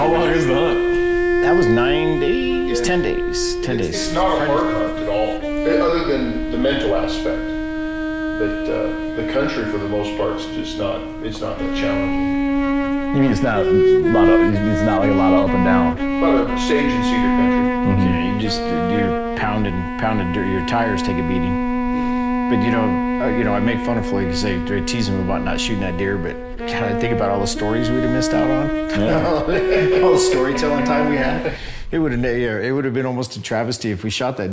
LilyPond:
\new Staff \with { instrumentName = "viola" } { \time 4/4 \tempo 4 = 61 f'1 | dis'4. d'8 dis'2~ | dis'2.~ dis'8. cis'16~ | cis'4.~ cis'16 fis'8 e'8 dis'8 cis'8 b16~ |
b16 cis'8 b2 ais4 b16~ | b1~ | b2. ais4 | dis'2 fis'4 b4 | }